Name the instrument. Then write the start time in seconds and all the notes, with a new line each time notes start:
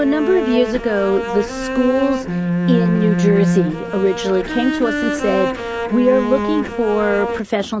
cello
0.00 A3
0.77 A#3
1.48 C4
2.27 F3
3.71 A#3
4.47 D#4
4.82 D4
5.19 C4
5.55 A#3
5.90 G#3
6.67 A#3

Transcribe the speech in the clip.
a number of years ago, the schools in New Jersey originally came to us and said, we are looking for professional